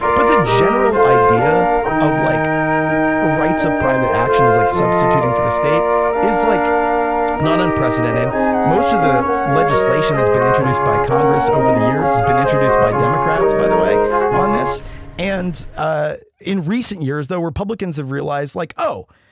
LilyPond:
<<
  \new Staff \with { instrumentName = "flute" } { \time 4/4 \tempo 4 = 130 d''4 dis''4 f''2 | g''1~ | g''4~ g''16 f''4 dis''4 d''8.~ | d''4~ d''16 f''2~ f''8. |
dis''2 gis''8 fis''8 f''4 | fis''8 f''8 dis''2 cis''4 | fis''4 dis''4 f''4 dis''4 | cis''2 c''4 cis''4 | }
  \new Staff \with { instrumentName = "flute" } { \time 4/4 ais'2 c''4 ais'4~ | ais'1~ | ais'16 c''2 a'4 ais'8.~ | ais'1~ |
ais'2 gis'2 | cis''2 c''4 gis'4 | ais'4. gis'4 cis''8 c''4 | gis'4 ais'4. gis'4. | }
  \new Staff \with { instrumentName = "trombone" } { \time 4/4 f'4 g'4 f'4 d'4 | dis'1~ | dis'4~ dis'16 f'2~ f'8.~ | f'4~ f'16 d'2~ d'8. |
g'2 dis'4 cis'4~ | cis'4 ais'4 gis'8 fis'8 f'4 | cis'4 dis'4 cis'8 gis'4 fis'8 | f'4 dis'4. f'16 fis'16 f'4 | }
  \new Staff \with { instrumentName = "tuba" } { \time 4/4 ais4 g4 a4 ais4 | dis2~ dis16 dis'4. d'16~ | d'16 c'8 ais8 a4 f4 ais8.~ | ais1 |
dis'4. cis'8 c'4 cis'8 c'8 | ais8 gis8 fis4 gis4 cis4 | ais4 c'4 cis'4 gis4 | cis4 g4 gis4 cis4 | }
>>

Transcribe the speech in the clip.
But the general idea of like rights of private action is like substituting for the state is like not unprecedented. Most of the legislation that's been introduced by Congress over the years has been introduced by Democrats, by the way, on this. And uh, in recent years, though, Republicans have realized, like, oh,